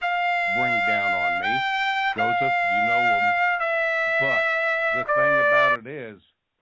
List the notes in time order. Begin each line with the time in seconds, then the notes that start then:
0.01 F5
1.42 G5
2.17 F5
3.59 E5
5.07 D5